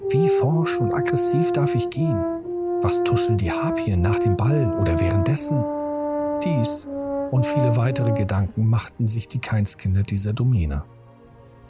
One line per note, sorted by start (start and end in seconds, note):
0.00 0.48 G4
0.48 1.93 F4
1.93 2.42 E4
2.43 3.41 F4
3.41 3.90 E4
3.91 4.39 F4
4.39 5.35 E4
5.35 6.81 D4
6.84 7.31 C#4
7.31 7.80 D4
7.81 8.30 C#4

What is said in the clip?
Wie forsch und aggressiv darf ich gehen? Was tuscheln die Harpien nach dem Ball oder währenddessen? Dies und viele weitere Gedanken machten sich die Keinskinder dieser Domäne.